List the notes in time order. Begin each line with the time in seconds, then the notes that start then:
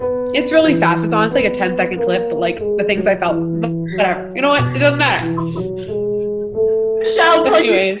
0.00 B3
0.64 E3
1.30 B3
1.96 A#3
2.59 G#3
2.96 F#3
3.28 E3
3.90 F#3
4.57 B2
5.20 E3
5.56 F#3
5.87 G#3
6.54 A3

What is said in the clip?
it's really fast. It's honestly like a 10 second clip, but like the things I felt, whatever. You know what? It doesn't matter. Michelle, plug Anyways.